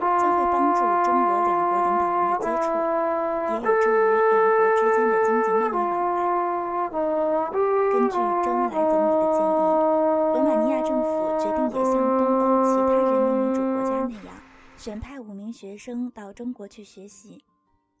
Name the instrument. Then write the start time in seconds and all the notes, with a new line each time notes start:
trombone
0.00 F4
2.42 E4
3.64 A4
5.72 F4
6.92 D#4
7.53 G4
8.12 F4
8.71 D#4
11.72 C4